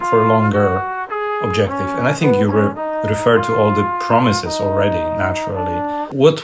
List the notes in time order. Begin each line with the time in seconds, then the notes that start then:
0.00 F4
0.53 F#4
1.10 G#4
1.67 C#4
2.19 B3
2.50 C#4
2.75 D#4
3.35 F4
4.44 D#4
5.54 D4